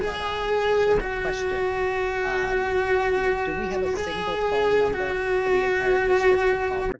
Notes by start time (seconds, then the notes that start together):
0.00 G#4
0.99 F#4
3.96 G#4
4.93 F#4